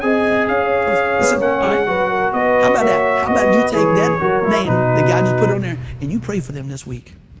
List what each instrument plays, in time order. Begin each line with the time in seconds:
0.00 tuba C4, trombone G#4, horn D#5, trumpet G#5
0.47 tuba C#4, horn C#5, trumpet F5
1.20 tuba B3
1.40 tuba A#3, trombone C#4, trumpet F#5
1.64 tuba G#3
1.86 tuba F#3, trombone F#4, horn B4
2.09 horn A#4
2.32 tuba B3, horn B4, trumpet D#5
2.78 tuba A#3, horn C#5, trumpet E5
3.26 tuba B3, horn B4, trumpet D#5
3.72 tuba E3, trombone G#4, trumpet C#5
4.19 tuba F#3, trombone F#4, horn A#4
4.43 trombone E4
4.65 tuba B2, trombone D#4, horn F#4, trumpet B4